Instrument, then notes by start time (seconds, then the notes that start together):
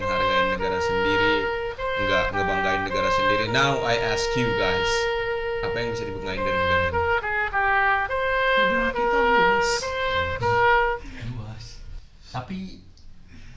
oboe
0.00 C5
0.58 A#4
1.78 C5
2.32 G4
2.89 C5
3.46 A#4
6.36 C5
6.92 A#4
7.21 G#4
7.52 G4
8.09 C5
8.94 A#4
9.81 C5
10.41 A#4